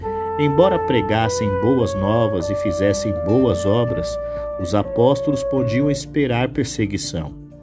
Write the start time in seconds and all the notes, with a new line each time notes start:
0.02 A4
1.22 B4
1.79 C#5
2.39 D5
4.82 C#5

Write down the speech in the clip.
Embora pregassem boas novas e fizessem boas obras, os apóstolos podiam esperar perseguição.